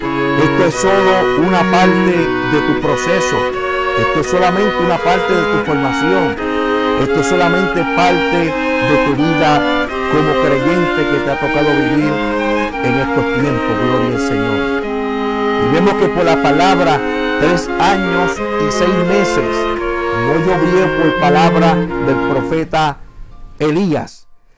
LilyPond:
<<
  \new Staff \with { instrumentName = "oboe" } { \time 4/4 \tempo 4 = 85 cis''4 dis''4 cis''4 b'4 | dis''4 cis''4 dis''4 f''4 | fis''4 dis''4 f''4 g''4 | gis''4 g''8 f''8 dis''4 f''4 |
g''4 f''8 g''16 gis''16 g''8 f''8 dis''4 | f''4 dis''2 f''4 | fis''4 f''4 dis''4 f''8 dis''8 | cis''4 c''2 ais'4 | }
  \new Staff \with { instrumentName = "violin" } { \time 4/4 gis'8 ais'8 b'4 ais'4 fis'4 | b'4 cis''4 b'2 | ais'4 gis'2 ais'4 | c''4 d''4 c''4. ais'8~ |
ais'4 c''4 ais'4. gis'8~ | gis'1~ | gis'4. ais'8 c''2 | ais'2 a'4 f'4 | }
  \new Staff \with { instrumentName = "clarinet" } { \time 4/4 e'4 fis'4. e'8 dis'4 | fis'2. gis'4 | cis'4 dis'4 cis'2 | dis'4 d'4 g'4 f'4 |
dis'8 d'8 dis'4 cis'4 dis'4 | cis'4 c'2 cis'4 | dis'4 f'8 g'8 gis'8 fis'8 f'4~ | f'4 fis'4 f'8 dis'8 cis'4 | }
  \new Staff \with { instrumentName = "cello" } { \time 4/4 cis4 b,4 fis4 b,4 | b4 ais4 b4 ais8 gis8 | ais4 c'4 cis'4 ais4 | c'4 b4 c'4 d'4 |
dis'4 gis4 ais4 c'4 | cis'4 gis2 cis'4 | c'4 cis'4 gis4 a4 | ais4 dis4 f4 ais,4 | }
>>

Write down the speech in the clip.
Esto es solo una parte de tu proceso. Esto es solamente una parte de tu formación. Esto es solamente parte de tu vida como creyente que te ha tocado vivir en estos tiempos, gloria al Señor. Y vemos que por la palabra, tres años y seis meses, no llovió por palabra del profeta Elías.